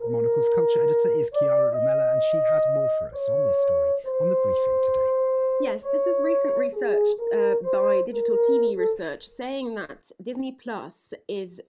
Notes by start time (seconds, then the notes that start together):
0.00 A#4
1.32 D5
1.73 D#5
3.11 C#5
4.04 C5
5.82 C#5
6.72 G#4
7.18 A#4
7.63 C5
8.12 A#4
8.77 A4